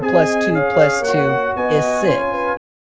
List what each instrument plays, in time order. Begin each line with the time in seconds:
0.00 tuba C4, trombone G#4, horn D#5, trumpet G#5
0.52 tuba C#4, horn C#5, trumpet F5
1.00 tuba A#3, trumpet F#5
1.07 trombone F#4
1.56 tuba B3, horn D#5, trumpet G#5
2.05 tuba C#4, trombone F4, horn C#5
2.31 horn B4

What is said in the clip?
plus two plus two is six.